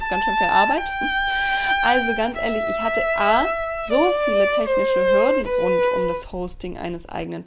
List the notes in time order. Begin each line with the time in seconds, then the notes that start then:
0.00 A5
0.77 G5
2.35 E5
3.90 D5
4.65 C5
5.45 B4